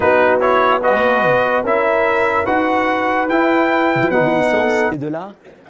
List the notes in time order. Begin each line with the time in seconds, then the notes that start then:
0.00 B3 D#4 F#4 B4
0.40 E4 C#5
0.81 F#4 B4 D#5
1.63 C#4 E4 A#4 E5
2.45 D#4 F#4 B4 F#5
3.28 E4 G5
4.09 B3 D#4 F#5
4.51 A4